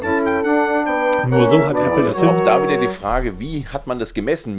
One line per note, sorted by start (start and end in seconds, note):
0.00 0.44 C#4
0.00 0.43 E4
0.00 0.85 A4
0.00 0.23 A5
0.25 0.43 G5
0.43 1.28 D4
0.43 0.85 D4
0.43 0.85 F#5
0.85 1.27 B3
0.85 1.28 B4
0.85 1.27 G5
1.28 1.70 A#3
1.28 1.70 C#4
1.28 1.69 C#5
1.28 1.50 F#5
1.50 1.71 E5
1.69 2.12 B3
1.69 1.89 D4
1.69 1.90 F#4
1.69 2.12 D5
1.89 2.10 E4
1.89 2.12 G#4
2.12 3.00 F#3
2.12 2.96 F#4
2.12 2.97 A#4
2.12 2.96 C#5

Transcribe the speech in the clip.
auf sein. Nur so hat Genau, Apple das das ist auch da wieder die Frage, wie hat man das gemessen?